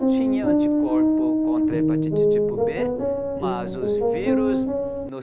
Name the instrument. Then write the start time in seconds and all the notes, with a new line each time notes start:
tuba
0.00 C4
0.43 D4
0.85 D#4
1.70 D#3
2.10 G#3
2.56 A#3
2.76 B3
2.98 C#4
3.40 F#3
3.80 G#3
4.00 A#3
4.25 C4
4.66 C#4